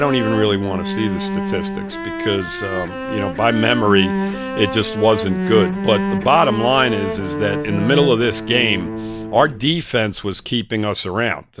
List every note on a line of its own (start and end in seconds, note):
0.00 0.46 C4
0.46 1.90 G3
1.91 2.39 E4
2.39 2.87 F4
2.87 3.35 C4
3.37 3.84 D4
3.84 4.32 G3
4.32 4.80 C4
4.80 5.27 A3
5.27 5.73 F#3
5.73 6.21 G3
6.23 6.70 G#3
6.70 7.18 A3
7.18 7.66 D3
7.68 8.15 E3
8.15 9.59 A2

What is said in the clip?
don't even really want to see the statistics because um, you know by memory it just wasn't good. But the bottom line is is that in the middle of this game, our defense was keeping us around.